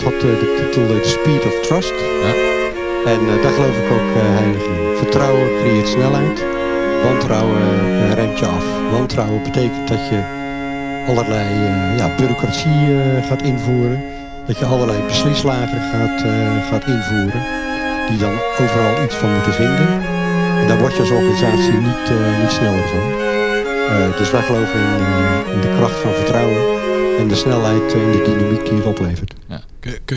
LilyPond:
<<
  \new Staff \with { instrumentName = "violin" } { \time 4/4 \tempo 4 = 66 cis''2 dis''4 cis''4~ | cis''4 c''2 cis''4 | dis''2 f''2~ | f''1 |
dis''4 f''4. fis''8 gis''4 | f''4 fis''4 gis''4 ais''4 | gis''4. fis''8 f''8 fis''16 gis''16 fis''8 f''8 | dis''2 cis''2 | }
  \new Staff \with { instrumentName = "violin" } { \time 4/4 gis'4 ais'4 c''4 ais'4~ | ais'4 gis'4. fis'8 f'4 | ais'4 gis'2.~ | gis'1~ |
gis'1 | cis''4 dis''4 cis''2 | dis''4 c''4 cis''2~ | cis''4 c''4 gis'2 | }
  \new Staff \with { instrumentName = "viola" } { \time 4/4 f'2 fis'4 f'4 | dis'2. cis'4~ | cis'4 c'4 cis'2~ | cis'1 |
c'4 cis'2 dis'4 | ais'2 gis'4 fis'8 f'8 | dis'4 gis'2 cis'4 | ais'4 gis'8 fis'8 e'2 | }
  \new Staff \with { instrumentName = "cello" } { \time 4/4 cis'4 ais4 a4 ais8 gis8 | g4 gis4 gis,4 ais8 gis8 | fis4 gis4 cis2~ | cis1 |
gis4 cis'2 c'4 | ais4 gis8 fis8 f4 fis4 | c'4 gis4 cis'8 c'8 ais8 gis8 | fis8 dis8 gis4 cis2 | }
>>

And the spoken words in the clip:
had uh, de titel uh, The Speed of Trust. Ja. En daar geloof ik ook heilig in. Vertrouwen creëert snelheid. Wantrouwen remt je af. Wantrouwen betekent dat je allerlei ja, bureaucratie gaat invoeren. Dat je allerlei beslislagen gaat, gaat invoeren die dan overal iets van moeten vinden. En daar word je als organisatie niet, uh, niet sneller van. Uh, dus wij geloven in, uh, in de kracht van vertrouwen en de snelheid en de dynamiek die het oplevert. Ja. Kun, kun,